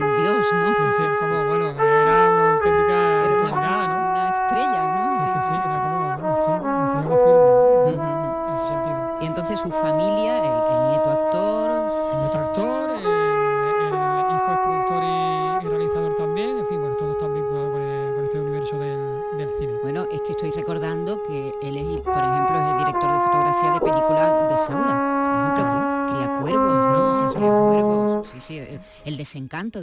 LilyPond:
\new Staff \with { instrumentName = "trombone" } { \time 4/4 \tempo 4 = 68 gis'2 a'4 gis'4 | fis'2. dis'8 cis'8 | b4 e'2 dis'4~ | dis'2~ dis'8. gis'4 fis'16~ |
fis'4.~ fis'16 gis'2~ gis'16~ | gis'1~ | gis'4 fis'4 f'4 dis'4 | cis'2 c'4 gis4 | }